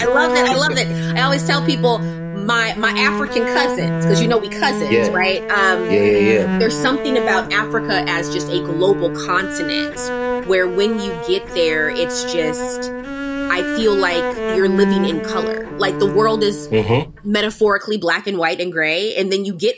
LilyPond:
\new Staff \with { instrumentName = "cello" } { \time 4/4 \tempo 4 = 115 b4 e2.~ | e4~ e16 gis4 b4 e8.~ | e16 gis2 a4. g16~ | g16 fis8 d8 a4 d4.~ d16~ |
d2 d'4 b4 | ais2 b2~ | b4 cis'4 d'8 cis'8 b8 a8 | g4 a4 d2 | }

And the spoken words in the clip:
I love it. I love it. I always tell people my my African cousins because you know we cousins, Yeah. right? Um, Yeah, yeah, yeah. there's something about Africa as just a global continent where when you get there, it's just I feel like you're living in color. Like the world is hmm metaphorically black and white and gray, and then you get